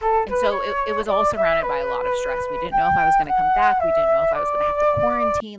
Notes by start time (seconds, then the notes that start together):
0.01 A4
0.28 B4
0.50 C#5
1.07 D5
1.36 E5
1.61 B4
2.71 G5
3.27 F#5
3.80 E5
4.34 D5